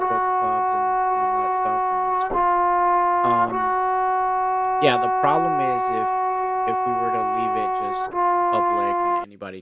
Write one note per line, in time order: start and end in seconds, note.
0.00 2.31 F#4
2.33 3.48 F4
3.49 8.10 F#4
8.11 9.24 F4